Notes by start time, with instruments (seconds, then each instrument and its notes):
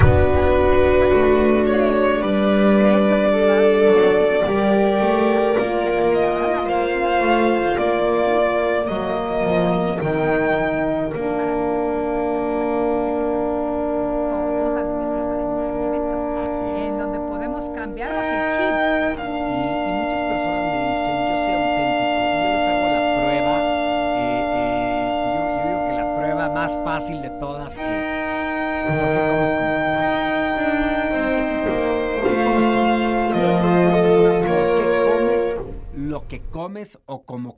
0.00 double bass B3, horn D4, viola F#4, violin B4
1.12 double bass A3
1.66 violin C#5
2.20 double bass G3, viola B4, violin D5
3.32 viola A4
3.87 double bass F#3
4.45 double bass G3, horn G4, viola A#4
5.00 double bass A3
5.57 double bass A#3, horn F4
6.13 violin D#5
6.65 viola C5, violin F5
7.21 double bass A3
7.77 double bass A#3, viola A#4, violin D5
8.86 double bass F#3, horn A#3, violin D#5
9.43 double bass F3
10.01 double bass D#3, horn D#4, violin G5
11.12 double bass A#3, horn D4, violin F5
18.04 horn D#4, double bass D#4, violin G5
19.15 double bass A#3, horn D4, violin F5
27.75 double bass D#4, horn D#4, violin G5
28.88 double bass D#3
30.00 double bass D#4
30.56 double bass D4
31.10 double bass C4, viola C5
31.68 double bass A#3
32.22 double bass A3, horn F4, violin F5
33.31 double bass F3, viola A#4, violin D#5
33.61 viola C5
33.91 viola A4
34.46 double bass A#3, viola A#4, violin C#5